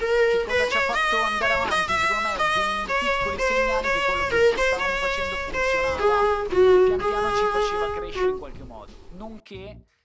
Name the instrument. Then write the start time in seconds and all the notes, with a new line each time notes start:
viola
0.00 A#4
0.49 B4
0.71 C#5
0.94 D#5
1.41 C#5
1.70 D#5
1.88 E5
2.38 D#5
2.88 C#5
3.38 C5
3.83 C#5
4.31 A#4
4.57 C5
4.78 C#5
5.53 C5
5.98 G#4
6.51 F#4
6.99 G#4
8.15 F#4